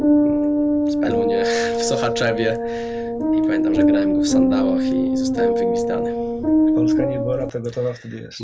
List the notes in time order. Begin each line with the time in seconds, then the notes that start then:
0.00 D4
1.08 A#3
3.19 D#4
3.75 D4
4.30 C4
5.35 A#3
6.42 D#4
6.96 C#4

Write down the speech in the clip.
mm, spelunie w Sochaczewie i pamiętam, że grałem go w sandałach i zostałem wygwizdany. Polska nie była na to gotowa wtedy jeszcze.